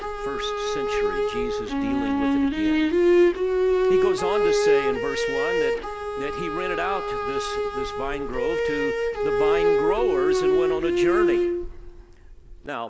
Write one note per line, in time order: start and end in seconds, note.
0.00 1.67 G#4
1.69 2.51 C#4
2.51 2.91 D#4
2.91 3.32 F4
3.35 4.18 F#4
4.18 4.95 G#4
4.95 5.78 A#4
5.82 8.32 G#4
8.33 9.14 A#4
9.14 9.97 G#4
9.97 10.80 F#4
10.80 11.64 F4